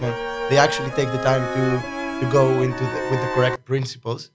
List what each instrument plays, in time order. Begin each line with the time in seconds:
0.00 bassoon A#3, cello A#4, flute C#5, violin G5
0.87 bassoon C4, cello G#4, flute D#5, violin G#5
1.37 cello F#4
1.78 bassoon C#4, cello E4, flute C#5
2.67 bassoon D#4, cello F#4, violin A5
2.93 flute C5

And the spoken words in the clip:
one. They actually take the time to to go into the with the correct principles.